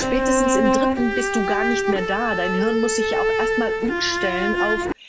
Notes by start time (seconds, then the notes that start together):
0.00 C4
0.96 G4
1.95 A4
3.89 F4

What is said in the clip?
spätestens im dritten bist du gar nicht mehr da. Dein Hirn muss sich ja auch erstmal umstellen auf